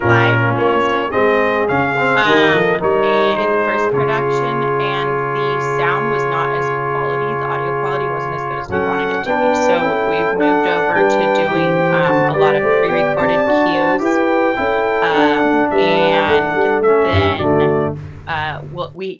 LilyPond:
<<
  \new Staff \with { instrumentName = "trumpet" } { \time 4/4 \tempo 4 = 107 ais'4 cis''4 dis''4 f''4 | dis''4 cis''4 c''4 cis''4~ | cis''1~ | cis''2.~ cis''8 fis''8~ |
fis''8 g''2 fis''4 g''8~ | g''4. a''8 d''4 g''8 a''8~ | a''4 g''2 fis''4 | e''8 fis''16 g''16 fis''4 e''4 d''4 | }
  \new Staff \with { instrumentName = "horn" } { \time 4/4 f'2 gis'2 | g'8 a'8 ais'4 gis'2~ | gis'1~ | gis'2.~ gis'8 a'8~ |
a'8 b'4 a'2 b'8~ | b'8 c''4. b'8 c''8 d''4~ | d''8 c''8 b'4 a'2 | b'4 a'4. g'8 fis'4 | }
  \new Staff \with { instrumentName = "trombone" } { \time 4/4 cis'2 c'4 cis'8 c'8 | ais4 dis'2 f'4~ | f'1~ | f'2.~ f'8 cis'8~ |
cis'8 d'4 e'4 d'4.~ | d'8 g'4 fis'8 g'2 | fis'4 g'4 e'4 d'4~ | d'2 cis'4 a4 | }
  \new Staff \with { instrumentName = "tuba" } { \time 4/4 ais,4 ais4 gis4 cis4 | dis8 f8 g4 gis4 cis4~ | cis1~ | cis2.~ cis8 fis8~ |
fis8 b4 cis'4 d'4 g8~ | g8 e4 d8 g8 a8 b8 c'8 | d'4 e'4 cis'4 d'4 | g4 a8 g8 a8 g,8 d4 | }
>>